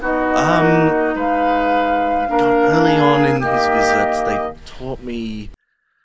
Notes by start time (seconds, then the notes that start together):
0.00 B3 D#4 F#4 D#5
0.58 A#3
1.15 G#3 B4 F5
2.27 A#3 D4 A#4
2.85 G#4
3.40 D#3 A#3 G4 D#5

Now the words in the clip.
Um God, early on in his visit, they taught me